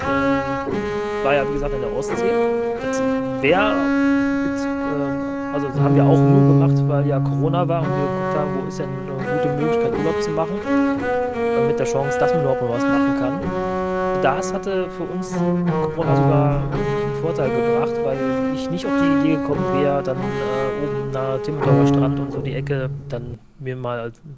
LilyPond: \new Staff \with { instrumentName = "double bass" } { \time 4/4 \tempo 4 = 86 cis'4 gis2 ais4 | c'4 cis'2.~ | cis'16 cis2. fis8.~ | fis4~ fis16 b8 ais8 gis4 cis'8 b16~ |
b16 ais4 b4 cis'4 fis8.~ | fis2 f8 dis8 cis4 | gis4 ais4 c'4 cis'4 | fis4 gis2 cis4 | }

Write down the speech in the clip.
Ähm, war ja, wie gesagt, in der Ostsee. Das wäre, mit, ähm, also das haben wir auch nur gemacht, weil ja Corona war und wir geguckt haben, wo ist denn eine gute Möglichkeit, Urlaub zu machen. Mit der Chance, dass man überhaupt mal was machen kann. Das hatte für uns Corona sogar einen Vorteil gebracht, weil ich nicht auf die Idee gekommen wäre, dann äh, oben nahe Timmendorfer Strand und so die Ecke dann mir mal als,